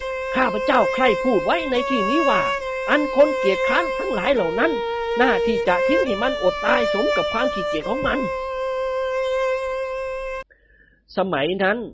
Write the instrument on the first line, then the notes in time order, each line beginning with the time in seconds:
violin
0.00 C5
1.74 C#5
2.60 C5
4.36 A#4
5.65 C5
6.06 D5
7.82 C5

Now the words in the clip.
ข้าพเจ้าใครพูดไว้ในที่นี้ว่าอันคนเกียรติค้านทั้งหลายเหล่านั้นหน้าที่จะทิ้งให้มันอดตายสมกับความขี้เกียจของมันสมัยนั้น